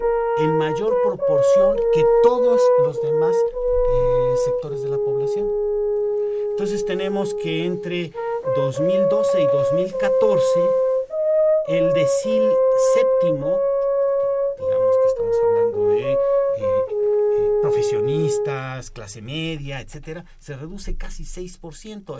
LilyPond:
\new Staff \with { instrumentName = "horn" } { \time 4/4 \tempo 4 = 103 ais'4. b'8 cis''4 ais'4 | b'4 ais'4 b'2 | gis'1~ | gis'2 ais'8 c''8 cis''4~ |
cis''4 c''2 dis''4 | cis''4 c''2 cis''4~ | cis''4 c''4 ais'4 gis'8 cis''8~ | cis''8 c''8 gis'2. | }